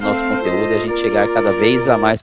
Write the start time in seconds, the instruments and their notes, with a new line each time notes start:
0.00 bassoon A3, viola C4, violin C5, trumpet F5
0.40 viola F4, trumpet D#5
0.86 bassoon A#3, violin A#4, trumpet D5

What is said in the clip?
do nosso conteúdo e a gente chegar cada vez a mais